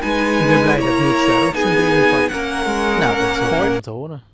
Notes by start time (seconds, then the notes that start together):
0.00 G#3 D#4 B4 G#5
0.75 A#3 E4 C#5 A#5
1.53 B3 D#4 G#4 G#5
2.28 A#3 C#4 A#4 F#5
2.65 G#3
3.04 A#3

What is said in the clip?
En ik ben blij dat Nuts daar ook zijn deel in pakt. Nou, dat is heel Mooi. fijn om te horen.